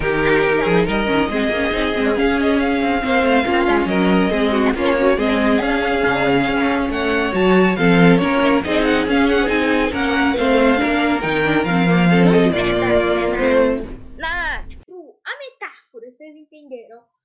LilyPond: <<
  \new Staff \with { instrumentName = "violin" } { \time 4/4 \tempo 4 = 139 ais'2 dis''2~ | dis''4 f''8 dis''8 f''2~ | f''4 dis''2 cis''4 | dis''4 f''2. |
fis''4 a''4 f''4 cis''4 | dis''8 fis''8 f''8 fis''8 gis''4 fis''4 | f''2 g''4 f''4~ | f''8 dis''8 d''2 c''4 | }
  \new Staff \with { instrumentName = "violin" } { \time 4/4 g'4. gis'8 ais'4 gis'4~ | gis'2. c''4 | f'4 ais'4 gis'8 fis'8 f'8 cis'8 | gis'1 |
cis''2 a'4 ais'4 | gis'2. ais'4 | c''4 ais'2. | a'4 f'2. | }
  \new Staff \with { instrumentName = "viola" } { \time 4/4 dis'2~ dis'8 cis'8 c'8 cis'8 | dis'8 c'8 cis'2 c'4 | cis'2 c'4 cis'8 fis'8 | c'4 cis'2.~ |
cis'4 fis'4 c'4 cis'4 | dis'4 cis'4 dis'4 cis'4 | c'4 d'4 dis'8 d'8 c'8 ais8 | c'4 ais2 c'4 | }
  \new Staff \with { instrumentName = "cello" } { \time 4/4 dis4. f8 g8 dis8 gis8 ais8 | c'8 gis8 cis'4. c'8 ais8 a8 | ais8 gis8 fis4 gis4 ais4 | gis4 cis'4 cis4 cis'4 |
a4 fis4 f4 ais4 | c'4 cis'4 c'4 ais4 | a4 ais4 dis4 f4~ | f4 ais,4 ais4 a4 | }
>>